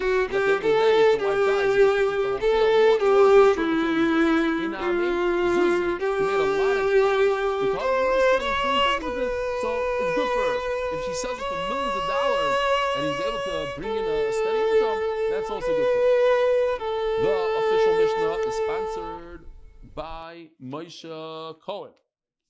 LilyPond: \new Staff \with { instrumentName = "violin" } { \time 4/4 \tempo 4 = 100 fis'8 g'8 a'4 g'2 | a'4 g'4 e'2 | f'2 g'2~ | g'4 c''4 cis''4 b'4~ |
b'2. cis''4~ | cis''2. a'4~ | a'2 b'2 | a'1 | }